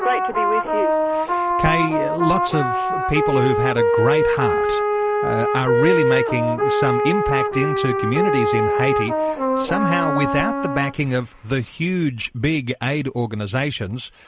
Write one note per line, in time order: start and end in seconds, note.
0.00 0.31 F#4
0.34 0.65 F4
0.65 1.28 D#4
1.28 1.90 F4
1.90 2.19 D#4
2.19 2.50 F4
2.51 3.13 F#4
3.14 3.76 G#4
3.76 4.38 A#4
4.38 5.63 G#4
5.65 6.27 A#4
6.27 6.57 D#4
6.57 7.51 G#4
7.52 8.14 G4
8.14 9.07 G#4
9.07 9.37 D#4
9.37 9.68 C4
9.69 10.94 C#4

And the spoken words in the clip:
Great to be with you. Kay, lots of people who've had a great heart uh, are really making some impact into communities in Haiti, somehow without the backing of the huge, big aid organisations.